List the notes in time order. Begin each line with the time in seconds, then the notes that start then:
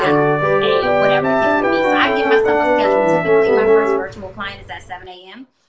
0.00 D3 F#4 A4 D5
0.41 G3 G4 B4
0.61 A3 C5
0.81 B3 D5 G5
1.20 C4 E5 A5
1.43 D4
1.60 E4 B4 G5
1.82 D4 F#4
2.02 C#4 E4 A4
2.19 A3 C#4
2.44 D4 F#5
2.63 B3 B4
2.83 G3 E5
3.02 E3
3.24 A3 C#4 A4
3.44 G3 B3
3.65 A3 C#4
3.84 G4